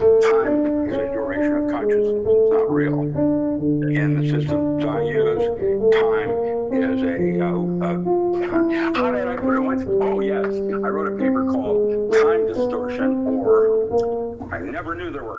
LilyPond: \new Staff \with { instrumentName = "tuba" } { \time 4/4 \tempo 4 = 134 a4 d'4 cis'4 d'4 | gis4 a4 d4 d'4 | d2 d'4 ais8 a8 | ais8 g8 a4 ais4 c'4 |
f2 f'4 e'4 | b4 c'4 g2~ | g4 c'4 gis4 a4 | b4 c'4 a4 ais4 | }